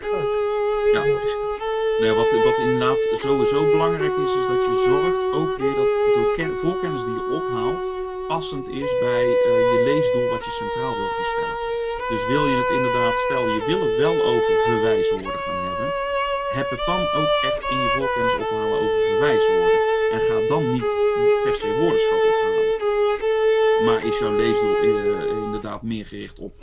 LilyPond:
\new Staff \with { instrumentName = "violin" } { \time 4/4 \tempo 4 = 75 gis'2 a'2 | gis'4 fis'2 gis'4 | fis'2. b'4~ | b'4 ais'2 b'4~ |
b'4 a'2 cis''4~ | cis''4 d''4 cis''8 b'8 a'4~ | a'2 gis'4 a'4~ | a'8 gis'8 a'4 gis'2 | }